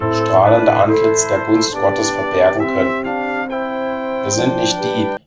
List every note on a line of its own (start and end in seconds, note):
0.00 0.86 A2
0.00 0.42 C4
0.00 0.87 E4
0.00 0.42 A4
0.42 0.86 D4
0.42 0.86 B4
0.86 1.73 A3
0.86 1.71 E4
0.86 1.73 A4
0.86 1.74 C5
1.71 2.60 B3
1.71 2.58 D4
1.71 3.47 G4
1.71 2.59 D5
2.59 4.34 C4
2.59 3.04 C4
2.59 3.03 E5
3.04 3.47 D4
3.04 3.47 F5
3.48 4.35 E4
3.48 4.76 C5
3.48 5.17 G5
4.35 4.79 F3
4.35 5.17 D4
4.76 5.17 G3
4.76 5.17 B4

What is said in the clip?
strahlende Antlitz der Gunst Gottes verbergen könnten. Es sind nicht die,